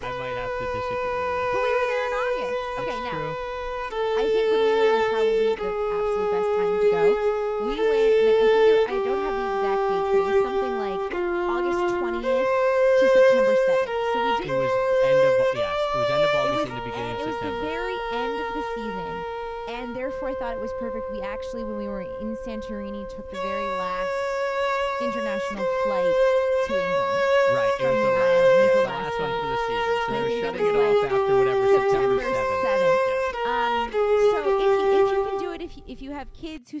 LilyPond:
\new Staff \with { instrumentName = "violin" } { \time 4/4 \tempo 4 = 54 b'2.~ b'8 a'8~ | a'4 gis'2 a'4 | g'2 f'4 c''4~ | c''8 ais'8 c''4 d''4 ais'4~ |
ais'2 c''2~ | c''4 cis''2 c''4 | cis''4 c''4 ais'4. gis'8 | g'4 c''4 ais'8 gis'8 g'4 | }